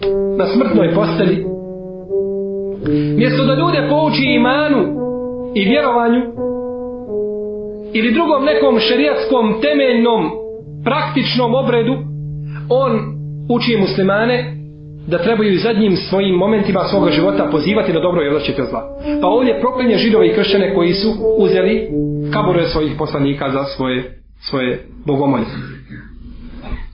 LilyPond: \new Staff \with { instrumentName = "tuba" } { \time 4/4 \tempo 4 = 85 g4 e4 fis4 g4 | d2 d'4 b4 | ais4 b4 gis2 | a2. d4~ |
d1~ | d1 | d'4 cis'2 d'8 cis'8 | b8 a8 g4 a4 d4 | }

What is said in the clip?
na smrtnoj posteli, mjesto da ljude pouči imanu i vjerovanju, ili drugom nekom šerijatskom temeljnom praktičnom obredu on uči muslimane da trebaju zadnjim svojim momentima svoga života pozivati na dobro i odlačiti od zla. Pa ovdje proklinje židove i kršćane koji su uzeli kabure svojih poslanika za svoje, svoje bogomolje.